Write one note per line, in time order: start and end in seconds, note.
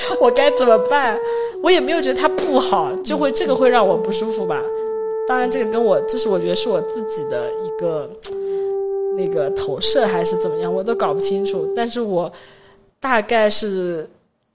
0.00 1.02 B4
1.02 1.51 A#4
1.51 3.07 F#4
3.07 8.24 A4
8.25 9.80 G4
9.80 10.83 A4
10.85 11.88 G4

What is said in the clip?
我该怎么办？我也没有觉得他不好，就会这个会让我不舒服吧。当然，这个跟我这是我觉得是我自己的一个。那个投射还是怎么样，我都搞不清楚。但是我大概是